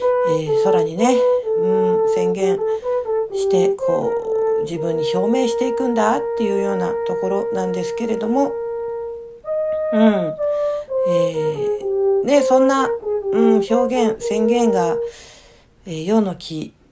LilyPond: \new Staff \with { instrumentName = "horn" } { \time 4/4 \tempo 4 = 127 b'4 a'4 b'4 a'4~ | a'4 g'8 a'8 b'8 a'8 g'4 | c''8 ais'8 a'4 ais'2~ | ais'1~ |
ais'1 | dis''2 d''4 c''4 | ais'8 gis'8 g'4 c''4 ais'8 gis'8 | g'4 c''8 a'8 ais'2 | }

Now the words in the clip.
えー、空にね、うん、宣言して、こう、自分に表明していくんだっていうようなところなんですけれども、うん、えー、ね、そんな、うん、表現、宣言が、えー、陽の木